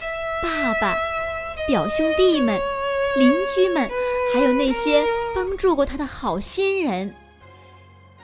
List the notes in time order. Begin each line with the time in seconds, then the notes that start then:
0.00 E5
1.56 D#5
2.34 C#5
3.89 B4
4.69 A#4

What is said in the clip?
爸爸、表兄弟们、邻居们，还有那些帮助过他的好心人。